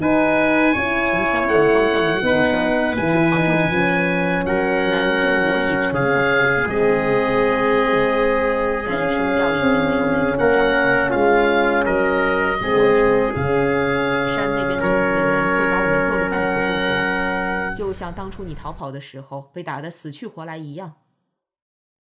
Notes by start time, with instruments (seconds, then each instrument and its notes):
0.00 tuba D#4, horn D#4, trumpet B4, oboe G#5
0.73 tuba C#4, horn E4, trumpet C#5
1.48 tuba A3, oboe F#5
2.21 tuba B3, horn D#4, trumpet B4
2.96 tuba E3, horn E4, oboe G#5
3.35 horn D#4
3.70 tuba F3, horn C#4
4.44 tuba F#3, trumpet A#4, oboe F#5
5.92 tuba C#3, trumpet G#4, oboe F5
6.67 tuba G#3, horn C4, oboe D#5
8.87 horn C#4, tuba C#4, oboe F5
9.60 tuba C4
10.38 tuba A#3, trumpet A#4, oboe F#5
11.10 tuba G#3, trumpet F4, oboe F5
11.85 tuba F#3, trumpet A#4, oboe D#5
12.60 tuba G#3, horn C4, trumpet G#4
13.35 tuba C#3, horn C#4, oboe F5
14.80 tuba F#3, trumpet A#4, oboe C#5
16.31 oboe F#5